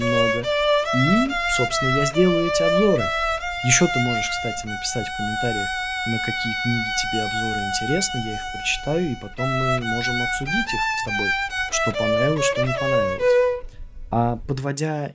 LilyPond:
\new Staff \with { instrumentName = "violin" } { \time 4/4 \tempo 4 = 141 cis''4 d''4 e''4 f''4 | e''4 d''2 e''4 | f''2. fis''4~ | fis''1~ |
fis''1~ | fis''2 e''4 fis''4~ | fis''8 g''8 a''4 g''4 fis''8 e''8 | d''4 cis''8 d''16 e''16 cis''4 b'4 | }